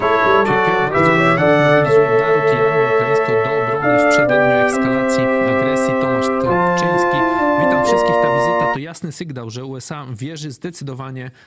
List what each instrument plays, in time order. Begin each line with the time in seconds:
0.00 tuba A3, trombone E4, horn A4, trumpet C#5
0.24 tuba G3
0.45 tuba F#3, trombone F#4, trumpet D5
0.91 tuba E3, trombone G4, horn B4, trumpet E5
1.16 horn C#5
1.37 tuba D3, trombone A4, horn D5, trumpet F#5
1.84 tuba A3, horn C#5, trumpet E5
3.81 tuba D4, horn D5, trumpet F5
4.26 tuba B3, trombone G4, trumpet G5
4.72 tuba C4, horn C5, trumpet E5
6.45 tuba F3, trombone F4, trumpet A5
6.93 tuba F4
7.15 tuba E4
7.37 tuba D4, horn D5
7.61 tuba C4
7.85 tuba A#3, trumpet A#5